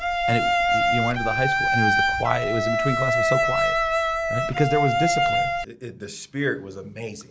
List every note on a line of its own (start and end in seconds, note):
0.00 1.13 F5
1.15 2.24 G5
2.24 4.51 E5
4.53 5.64 F5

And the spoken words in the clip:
And it, he went into the high school and it was the quiet, it was in between class, it was so quiet, right? Because there was discipline. It, it, the spirit was amazing.